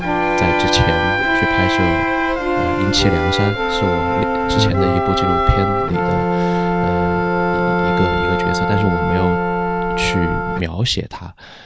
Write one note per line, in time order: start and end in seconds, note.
0.00 1.18 D4
0.00 1.19 F4
0.00 1.19 B4
0.00 2.35 G5
1.19 2.38 E4
1.19 2.37 E4
1.19 2.96 C5
2.35 3.52 D4
2.35 2.94 F4
2.35 4.70 F5
2.94 3.53 G4
2.94 3.54 B4
3.52 5.88 C4
3.52 4.71 A4
3.52 10.60 C5
4.71 5.88 G4
4.71 5.90 E5
5.89 10.60 F3
5.89 10.60 A4
5.89 10.60 F5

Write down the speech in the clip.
在之前去拍摄。呃，阴气梁山是我之前的一部纪录片里的，呃，一一个一个角色，但是我没有去描写他，